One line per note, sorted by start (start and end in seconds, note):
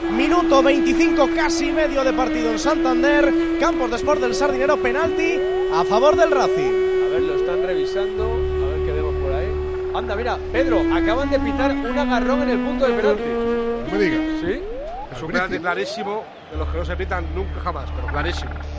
0.00 1.97 E4
1.97 2.62 D#4
2.62 3.94 E4
3.94 10.54 F#4
10.54 11.19 E4
11.19 11.85 C#4
11.87 12.85 B3
12.85 13.00 A#3
13.00 13.16 G#3
13.18 13.84 A#3
13.86 14.52 D#4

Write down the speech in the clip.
minuto 25, casi medio de partido en Santander. Campos de Sport del Sardinero, penalti a favor del Racing. A ver, lo están revisando. A ver qué vemos por ahí. Anda, mira, Pedro, acaban de pitar un agarrón en el punto de penalti. No me digas. ¿Sí? Es un penalti clarísimo, de los que no se pitan nunca jamás, pero clarísimo.